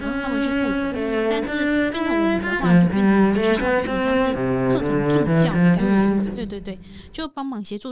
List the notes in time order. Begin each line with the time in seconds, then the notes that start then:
0.00 C#4
0.94 A3
1.47 D4
1.92 E4
2.42 F4
2.63 F3
2.92 G3
3.35 A3
3.60 B3
3.86 C4
4.34 C3
4.79 D3
5.26 E3
5.54 F3
5.77 G3